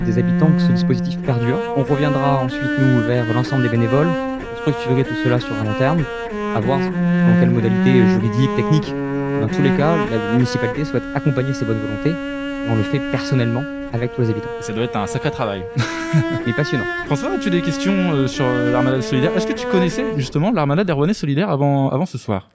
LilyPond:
\new Staff \with { instrumentName = "cello" } { \time 4/4 \tempo 4 = 95 f2 ais4 c'4 | d'4 dis'8 d'8 c'4 ais4 | dis'8 cis'8 c'8 ais8 gis8 fis8 f4 | fis4 gis4 cis4 fis8 gis8 |
ais8 b8 cis'2.~ | cis'2 ais2~ | ais4 e'4 f'4 cis'4~ | cis'4 d'4 a4 b8 a8 | }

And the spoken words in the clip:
des habitants que ce dispositif perdure. On reviendra ensuite nous vers l'ensemble des bénévoles pour structurer tout cela sur un long terme, à voir selon quelle modalité juridique, technique. Dans tous les cas, la municipalité souhaite accompagner ses bonnes volontés et on le fait personnellement avec tous les habitants. Et ça doit être un sacré travail. Mais passionnant. François, as-tu des questions euh, sur euh, l'armada solidaire? Est-ce que tu connaissais justement l'armada des Rouennais solidaires avant, avant ce soir?